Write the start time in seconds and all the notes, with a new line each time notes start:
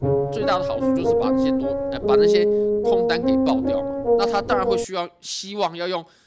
0.01 C#3
0.41 C#4
0.80 C4
1.04 A#3
1.21 C4
1.61 C#4
2.03 G#3
2.83 A#3
3.22 C4
3.64 C#4
4.04 A#3
4.48 B3
4.65 A#3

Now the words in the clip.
最大的好处就是把那些多，呃，把那些空单给爆掉嘛。那他当然会需要希望要用